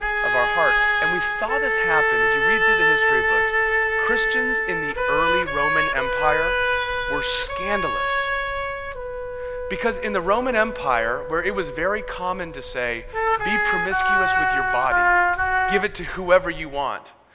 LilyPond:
\new Staff \with { instrumentName = "oboe" } { \time 4/4 \tempo 4 = 121 gis'2. a'4~ | a'1~ | a'2 b'4 cis''4 | b'2. cis''4~ |
cis''2 b'2~ | b'1~ | b'2~ b'8 a'8 gis'4 | fis'2 f'4 fis'4 | }